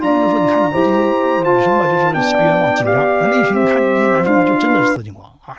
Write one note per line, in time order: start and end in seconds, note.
0.00 0.72 D4
0.00 0.71 F4
0.00 0.72 D5
0.00 1.44 A#5
0.71 1.44 E4
0.71 1.42 G4
0.71 2.13 C5
1.44 2.14 F4
1.44 2.13 F4
1.44 2.14 A5
2.13 3.54 B3
2.13 2.84 D4
2.13 3.54 D5
2.13 2.84 G5
2.84 4.23 G4
2.84 3.54 F5
3.54 4.25 C4
3.54 4.59 C5
3.54 4.25 E5
4.23 4.96 D4
4.23 4.94 F4
4.23 4.96 F5
4.62 4.96 B4